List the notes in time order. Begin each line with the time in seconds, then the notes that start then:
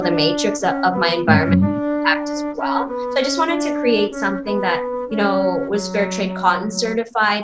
0.00 D4
0.60 C#4
0.92 B3
1.25 C#4
1.60 D4
2.56 C#4
2.86 B3
3.17 C#4
3.46 D4
4.10 C#4
4.45 B3
5.08 C#4
5.71 F#3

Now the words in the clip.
the matrix of, of my environment mm-hmm. impact as well. So I just wanted to create something that you know was fair trade cotton certified